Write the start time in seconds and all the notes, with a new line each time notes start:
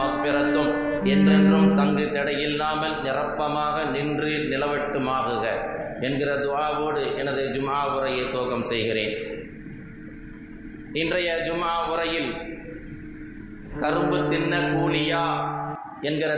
0.00 D4
1.00 G3
2.02 A3
13.73 D3